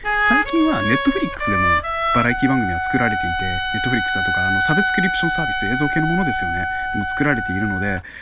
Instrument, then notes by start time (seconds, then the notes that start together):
oboe
0.03 G#4
0.45 C#5
1.39 D5
1.82 E5
2.28 F#5